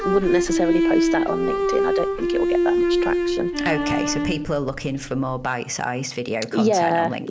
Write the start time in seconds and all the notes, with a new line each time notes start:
0.00 G4
0.24 F4
0.47 E4
1.26 G4
2.19 F4
3.53 D4